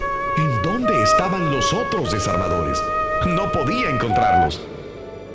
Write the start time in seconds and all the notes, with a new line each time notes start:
0.00 C#5
0.82 D#5
1.19 C#5
2.03 D#5
4.07 F#5